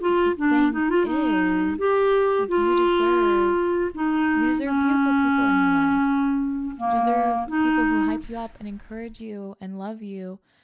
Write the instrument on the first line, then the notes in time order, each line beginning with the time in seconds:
clarinet
0.00 F4
0.36 D4
0.72 D#4
0.89 F4
1.05 D#4
1.77 G4
2.47 F4
3.94 D#4
4.61 C#4
6.77 A#3
7.47 D#4